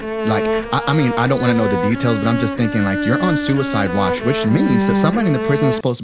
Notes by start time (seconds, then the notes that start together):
0.00 A3
0.63 A#3
1.27 B3
1.93 C#4
2.60 D4
3.56 C#4
3.86 B3
4.19 A3
4.48 G3
5.16 A3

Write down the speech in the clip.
like I, I mean, I don't want to know the details, but I'm just thinking like you're on suicide watch, which means that somebody in the prison is supposed to